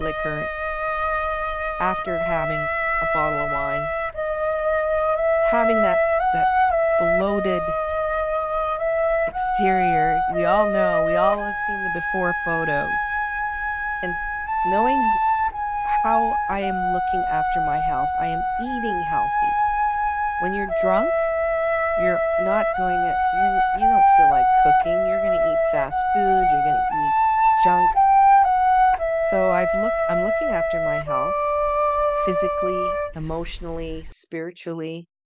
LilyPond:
\new Staff \with { instrumentName = "flute" } { \time 4/4 \tempo 4 = 58 dis''2 e''2 | dis''4 e''4 fis''8 e''8 dis''4~ | dis''8 e''8 fis''4 dis''4 gis''4~ | gis''2 a''4 gis''4 |
fis''2 gis''2 | e''2 fis''4 g''8 fis''8 | e''4 fis''4 a''4 g''8 fis''8 | e''2 d''2 | }